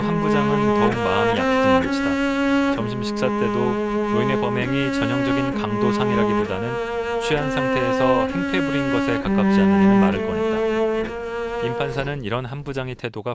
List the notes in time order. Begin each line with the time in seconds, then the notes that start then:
0.00 G#3
0.93 A#3
1.36 C4
1.84 C#4
2.77 G#3
4.64 C#4
5.53 G#3
6.45 A#3
7.38 C4
8.29 C#4
9.25 G3
10.12 A3
11.06 A#3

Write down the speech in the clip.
한 부장은 더욱 마음이 약해진 눈치다. 점심 식사 때도 노인의 범행이 전형적인 강도 상해라기보다는 취한 상태에서 행패 부린 것에 가깝지 않느냐는 말을 꺼냈다. 임 판사는 이런 한 부장의 태도가